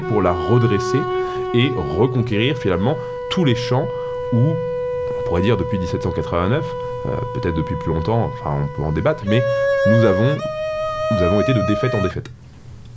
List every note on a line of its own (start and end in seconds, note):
0.00 2.30 F#4
2.30 9.23 B4
9.26 10.38 C#5
10.38 12.11 D#5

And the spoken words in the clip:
pour la redresser et reconquérir finalement tous les champs où, on pourrait dire depuis 1789, euh, peut-être depuis plus longtemps, enfin on peut en débattre, mais nous avons, nous avons été de défaite en défaite.